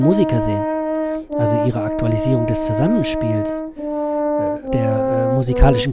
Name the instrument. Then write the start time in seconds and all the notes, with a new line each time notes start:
horn
0.00 D#4
1.29 D4
1.70 D#4
3.76 D4
4.61 C4
5.44 B3